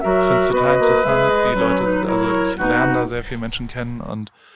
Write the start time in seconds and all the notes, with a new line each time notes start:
0.00 F#3 F#4 A#4 E5
0.50 B3 B4 D#5
0.79 A#3
1.03 G#3 G#4 E5
1.29 D#5
1.53 F#3 C#4 C#5
1.81 D#4 B4
2.04 E4 A#4 C#5
2.56 B2 D#4 F#4 B4